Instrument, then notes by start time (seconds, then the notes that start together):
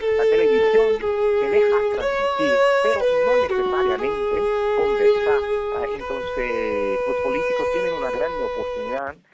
violin
0.00 A4
1.00 G#4
2.00 C#5
3.00 B4
3.49 F#4
3.99 G#4
5.99 B4